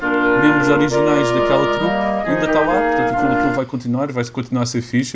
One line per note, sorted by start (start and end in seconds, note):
0.00 0.89 A#2
0.00 0.89 D4
0.00 0.90 F4
0.00 0.90 A#4
0.89 1.33 A#3
0.89 1.79 F4
0.89 2.23 A#4
0.89 1.78 D5
1.36 1.78 G#3
1.78 2.23 G3
1.78 2.26 A#3
1.78 2.68 D#5
2.23 2.46 F3
2.23 3.14 D#4
2.23 2.46 G#4
2.46 2.68 D#3
2.46 2.68 G4
2.68 3.13 A#3
2.68 3.12 G#4
2.68 3.58 F5
3.12 3.58 A#2
3.12 3.58 D4
3.12 3.57 F4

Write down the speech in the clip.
membros originais daquela trupe, ainda está lá. Portanto, aquilo, aquilo vai continuar, vai continuar a ser fixe.